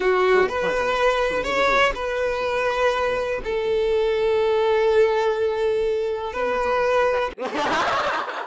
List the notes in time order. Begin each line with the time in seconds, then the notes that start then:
0.00 F#4
0.48 B4
1.43 C#5
1.94 B4
3.44 A4
6.33 B4